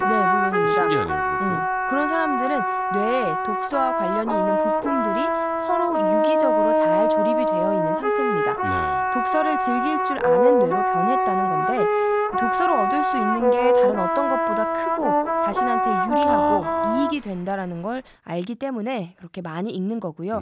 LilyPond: \new Staff \with { instrumentName = "trombone" } { \time 4/4 \tempo 4 = 112 fis'4 gis'4 fis'2~ | fis'2. e'4 | dis'4 e'2 dis'4~ | dis'2. gis'4 |
fis'2. b4 | fis'2 gis'4 fis'4~ | fis'4 b4 e'2 | d'8 e'8 fis'4 d'4 e'4 | }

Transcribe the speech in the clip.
네, 물론입니다. 신기하네요, 그것도. 음, 그런 사람들은 뇌에 독서와 관련이 있는 부품들이 서로 유기적으로 잘 조립이 되어 있는 상태입니다. 네. 독서를 즐길 줄 아는 뇌로 변했다는 건데 독서로 얻을 수 있는 게 다른 어떤 것보다 크고 자신한테 유리하고 아. 이익이 된다라는 걸 알기 때문에 그렇게 많이 읽는 거고요.